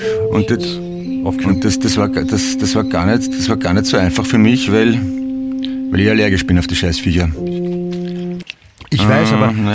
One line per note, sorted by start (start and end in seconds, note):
0.00 0.53 A3
0.55 1.04 F3
1.04 7.36 C4
7.36 8.42 F3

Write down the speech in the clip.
habe Und ich das, und das, das, war, das, das, war gar nicht, das war gar nicht so einfach für mich, weil, weil ich allergisch bin auf die Scheißviecher. Ich weiß, aber Ah, ja.